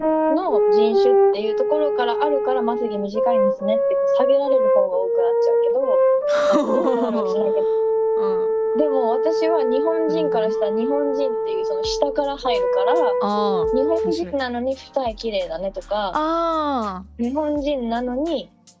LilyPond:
\new Staff \with { instrumentName = "horn" } { \time 4/4 \tempo 4 = 135 dis'4 gis'4 g'4 gis'4~ | gis'2. c''4 | cis''2 c''4 ais'4~ | ais'4 c''4 d''4 c''8 ais'8 |
a'1~ | a'1~ | a'1 | b'2 a'2 | }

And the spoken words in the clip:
の人種っていうところからあるからまつげ短いんですねってこう下げられる方が多くなっちゃうけど、 まあどうなるかしないけど。うんでも私は日本人からしたら日本人っていうその下から入るからあ日本人なのに二重綺麗だねとかあ日本人なのに